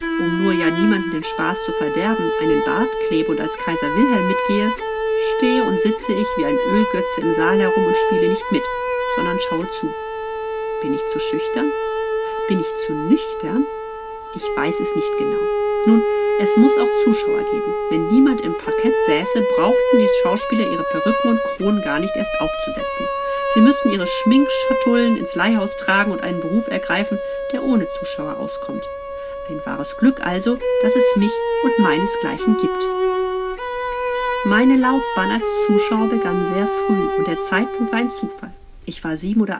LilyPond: \new Staff \with { instrumentName = "violin" } { \time 4/4 \tempo 4 = 50 e'4 a'2 b'4 | a'4 b'4 a'4 b'4 | a'1 | gis'2.~ gis'8 a'8 |
b'4 cis''4 dis''4 cis''4 | c''4 cis''2.~ | cis''4. b'8 ais'4 fis'4 | b'4 ais'8 gis'8 g'2 | }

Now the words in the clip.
um nur ja niemanden den Spaß zu verderben, einen Bart klebe und als Kaiser Wilhelm mitgehe, stehe und sitze ich wie ein Ölgötze im Saal herum und spiele nicht mit, sondern schaue zu. Bin ich zu schüchtern? Bin ich zu nüchtern? Ich weiß es nicht genau. Nun, es muss auch Zuschauer geben. Wenn niemand im Parkett säße, brauchten die Schauspieler ihre Perücken und Kronen gar nicht erst aufzusetzen. Sie müssten ihre Schminkschatullen ins Leihhaus tragen und einen Beruf ergreifen, der ohne Zuschauer auskommt. Ein wahres Glück also, dass es mich und meinesgleichen gibt. Meine Laufbahn als Zuschauer begann sehr früh, und der Zeitpunkt war ein Zufall. Ich war sieben oder